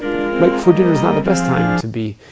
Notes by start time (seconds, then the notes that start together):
0.00 G#3 D4 F4 A#4
0.31 C4
0.62 G3 A#3 A#4 D#5
1.22 F3 C4 G#4 F5
1.54 D4